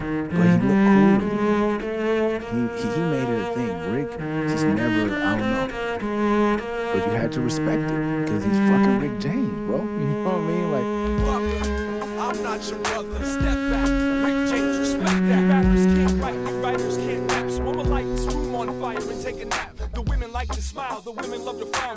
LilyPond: \new Staff \with { instrumentName = "cello" } { \time 4/4 \tempo 4 = 100 dis8 f8 g4 gis4 a4 | ais2. dis4 | dis'8 d'8 c'8 ais8 gis4 ais4 | dis2 g4 gis4~ |
gis1~ | gis2 cis'2~ | cis'4 fis2 b,4~ | b,1 | }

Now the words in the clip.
but he looked cooler than Rick. He he, made it a thing. Rick just never. I don't know, but you had to respect it because he's fucking Rick James, bro. You know what I mean? Like Fucker, I'm not your brother. Step back, Rick James, respect that. You rappers can't write, you writers can't rap. So I'ma light this room on fire and take a nap. The women like to smile, the women love to frown.